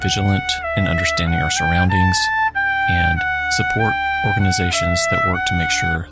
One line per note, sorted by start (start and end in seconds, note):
0.00 0.63 F#5
0.63 1.26 E5
1.26 1.55 F#5
1.55 1.87 G5
1.89 2.52 A5
2.54 3.16 G5
3.16 3.79 F#5
3.79 4.40 G5
4.40 4.72 F#5
4.72 5.34 E5
5.34 5.97 F#5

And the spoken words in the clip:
vigilant in understanding our surroundings, and support organizations that work to make sure